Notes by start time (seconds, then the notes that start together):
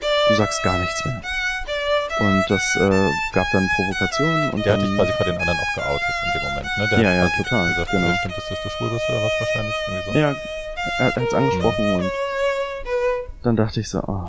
0.02 D5
0.39 E5
1.23 F#5
1.67 D5
2.09 E5
2.48 F#5
2.90 A5
3.33 G#5
3.91 F#5
4.11 E5
4.56 D#5
5.39 G#5
5.78 F5
6.63 F#5
7.03 G#5
7.44 F#5
7.86 F5
8.28 D#5
10.75 F5
11.18 A#4
11.60 D#5
12.00 C#5
12.85 B4